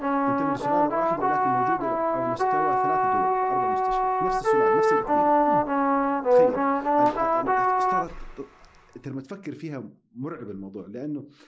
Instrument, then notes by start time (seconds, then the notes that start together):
trombone
0.00 C#4
0.60 D4
0.89 E4
1.20 F#4
1.80 E4
2.39 F#4
4.43 A4
5.07 D4
5.65 C#4
6.23 B3
6.53 C#4
6.83 D4
7.15 E4
7.47 F#4